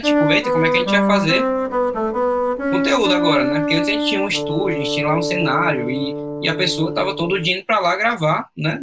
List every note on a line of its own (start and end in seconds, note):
0.02 0.42 D4
0.42 0.85 B3
0.85 1.27 G3
1.27 1.69 C4
1.70 1.91 B3
1.94 2.13 A3
2.13 2.55 B3
2.58 3.00 C#4
3.02 4.31 D4
4.31 7.49 D3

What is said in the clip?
Tipo, eita, como é que a gente vai fazer conteúdo agora, né? Porque antes a gente tinha um estúdio, a gente tinha lá um cenário e, e a pessoa estava todo dia indo para lá gravar, né?